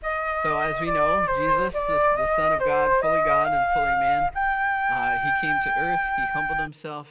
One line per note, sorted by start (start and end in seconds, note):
0.02 0.86 D#5
0.86 1.27 D5
1.27 1.70 C5
1.73 2.16 D5
2.16 2.59 D#5
2.59 3.01 C5
3.01 3.44 D#5
3.44 4.30 F5
4.34 6.67 G5